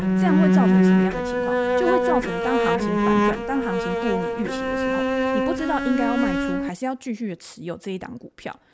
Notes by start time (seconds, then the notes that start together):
0.00 F#3
1.12 B3
2.24 A#3
2.79 G#3
3.34 A#3
4.46 C4
5.58 C#4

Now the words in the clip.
这样会造成什么样的情况？就会造成当行情反转，当行情不如你预期的时候，你不知道应该要卖出，还是要继续的持有这一档股票。